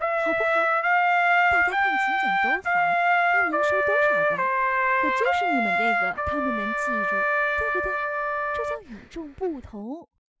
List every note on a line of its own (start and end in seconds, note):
0.00 0.83 E5
0.83 1.70 F5
1.71 2.59 G5
2.65 3.52 F5
3.52 4.38 D5
4.38 5.25 C5
5.25 6.13 F5
6.16 8.81 D5